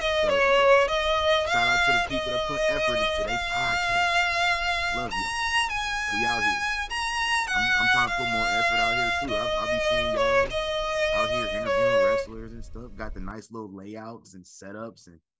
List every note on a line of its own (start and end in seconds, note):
0.00 0.28 D#5
0.28 0.87 C#5
0.87 1.46 D#5
1.46 2.06 F5
2.10 3.27 D#5
3.27 5.07 F5
5.10 5.69 A#5
5.69 6.89 G#5
6.89 7.47 A#5
7.47 8.07 F#5
8.07 9.27 F5
9.28 10.16 D#5
10.16 10.46 C#5
10.50 11.65 D#5
11.65 12.25 C#5